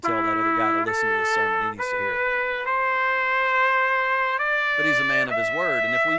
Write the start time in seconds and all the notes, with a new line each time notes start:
0.03 E4
0.85 A4
1.78 B4
2.65 C5
4.38 D5
5.29 E5